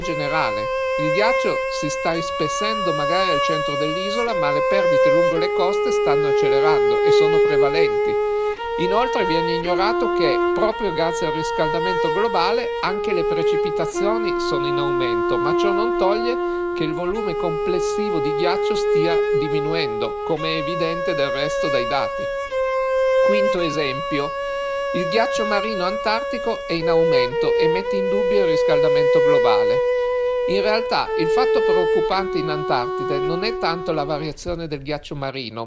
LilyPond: \new Staff \with { instrumentName = "violin" } { \time 4/4 \tempo 4 = 56 c''2 cis''2 | c''4 gis'2. | ais'4 f'4 ais'2 | gis'4 f'2. |
gis'2. cis''4~ | cis''4 c''4 cis''2~ | cis''4 b'8 ais'8 b'2~ | b'4 a'4 fis'2 | }